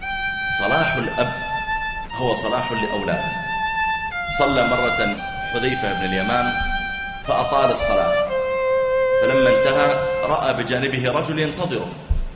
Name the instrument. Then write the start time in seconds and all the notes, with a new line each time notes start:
violin
0.00 G5
1.02 A5
2.09 A#5
3.11 A5
4.11 F5
5.17 G5
7.25 D#5
7.78 D5
8.28 C5